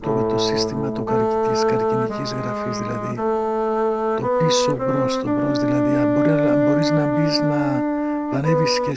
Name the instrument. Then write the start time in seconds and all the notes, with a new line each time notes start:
bassoon
0.01 A2
1.06 A3
2.09 G#3
3.16 A3
4.21 B3
4.78 C4
5.24 D4
8.42 B3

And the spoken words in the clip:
το, το σύστημα το, της καρκινικής γραφής, δηλαδή το πίσω μπρος, το μπρος, δηλαδή μπορεί, μπορείς να μπεις να πανεύεις και